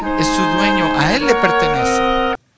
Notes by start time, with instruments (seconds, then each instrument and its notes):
0.00 bassoon G#3, clarinet D#4, oboe C5, flute G#5
1.19 bassoon A#3, clarinet A#4, oboe C#5, flute F#5
1.76 bassoon C4, oboe D#5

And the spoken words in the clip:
es su dueño, a él le pertenece.